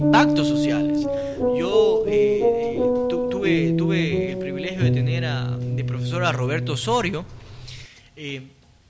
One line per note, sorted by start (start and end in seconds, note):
0.00 1.01 D4
1.01 1.35 C#4
1.40 1.70 B3
1.70 2.04 A3
2.05 2.39 G#3
2.40 2.74 A#3
2.76 3.42 B3
3.42 4.10 E3
4.11 4.79 F#3
4.80 6.84 B2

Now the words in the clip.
pactos sociales. Yo eh, eh, tu- tuve, tuve el privilegio de tener a, de profesor a Roberto Osorio, eh,